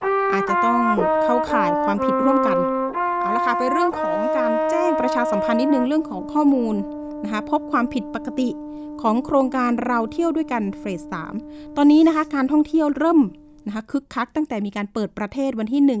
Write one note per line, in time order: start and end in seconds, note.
0.02 0.48 G4
0.48 0.97 F4
0.99 1.48 D#4
1.48 1.97 D4
1.97 2.93 C4
2.93 3.92 F4
3.93 5.88 D#4
5.88 13.75 D4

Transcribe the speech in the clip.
อาจจะต้องเข้าข่ายความผิดร่วมกันเอาละค่ะไปเรื่องของการแจ้งประชาสัมพันธ์นิดนึงเรื่องของข้อมูลนะคะพบความผิดปกติของโครงการเราเที่ยวด้วยกันเฟสสามตอนนี้นะคะการท่องเที่ยวเริ่มนะคะคึกคักตั้งแต่มีการเปิดประเทศวันที่